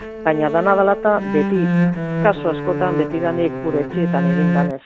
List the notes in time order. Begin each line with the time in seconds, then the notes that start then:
0.00 A3
1.16 G3
1.54 F3
1.95 E3
2.34 D3
3.11 C3
3.92 F3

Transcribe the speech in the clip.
Baina dana dalata beti kasu askotan betidanik gure etxietan egin danez,